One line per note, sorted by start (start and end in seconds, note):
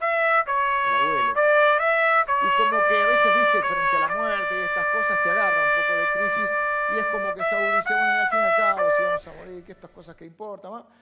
0.00 0.45 E5
0.46 1.35 C#5
1.35 1.79 D5
1.79 2.24 E5
2.27 2.71 C#5
2.71 3.62 D5
3.62 4.07 C#5
4.09 7.38 D5
7.39 7.84 E5
7.85 8.30 F#5
8.30 8.76 E5
8.77 9.22 D5